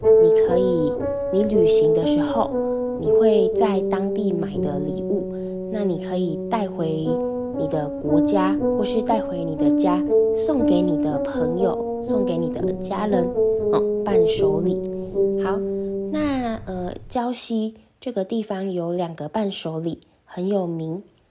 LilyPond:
\new Staff \with { instrumentName = "tuba" } { \time 4/4 \tempo 4 = 119 a4 b4 cis'4 a4 | d'8 cis'8 b4 a4 g4~ | g4 fis2.~ | fis2 b4 cis'4 |
d'4 b4 cis'4 d'4 | a4 d'4 cis'8 b8 ais4 | b4 fis4 b8 a8 gis4 | a8 g8 fis4 g2 | }